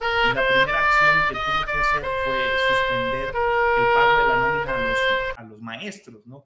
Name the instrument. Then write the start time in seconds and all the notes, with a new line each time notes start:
oboe
0.01 A#4
0.35 C5
0.66 D5
1.33 D#5
1.66 D5
2.02 C5
3.33 A#4
4.66 C5